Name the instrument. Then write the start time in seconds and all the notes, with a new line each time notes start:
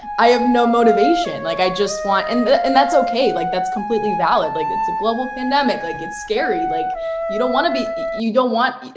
flute
0.00 G#5
0.63 F5
1.24 C#5
1.87 D#5
2.53 F5
3.18 F#5
3.76 G#5
4.41 A5
5.03 G#5
6.33 F#5
6.94 E5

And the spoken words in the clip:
I have no motivation. Like I just want, and th- and that's okay. Like that's completely valid. Like it's a global pandemic. Like it's scary. Like you don't want to be. You don't want.